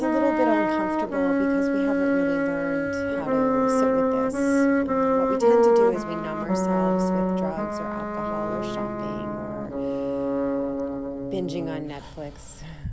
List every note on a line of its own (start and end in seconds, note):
0.00 1.07 D#4
1.10 3.24 C#4
3.25 4.31 C4
4.31 4.85 C#4
4.86 5.40 C4
5.40 5.92 A#3
5.92 6.45 G#3
6.47 7.54 F#3
7.55 9.68 G#3
9.68 11.82 C#3